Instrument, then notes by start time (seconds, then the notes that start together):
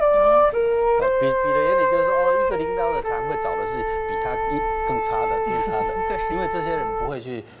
flute
0.00 D5
0.52 A#4
1.00 C5
2.50 A#4
3.03 A4